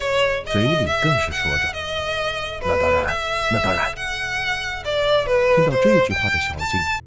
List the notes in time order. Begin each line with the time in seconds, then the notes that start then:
0.00 C#5
0.46 D#5
0.86 E5
1.31 F#5
1.73 D#5
2.61 B4
3.08 E5
3.96 F#5
4.84 D5
5.26 B4
5.71 C5
6.10 G5
6.59 A5